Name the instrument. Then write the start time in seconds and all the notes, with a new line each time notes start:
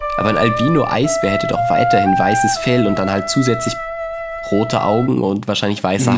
flute
0.00 D5
1.02 E5
1.54 F5
2.05 G5
2.55 E5